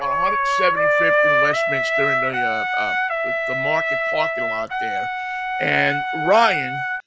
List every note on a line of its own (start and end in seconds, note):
0.00 0.75 C#5
0.75 1.52 D5
1.52 2.30 E5
2.32 3.09 F#5
3.09 4.65 E5
4.70 7.00 F#5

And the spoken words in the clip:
on 175th in Westminster in the uh, the, the market parking lot there. And Ryan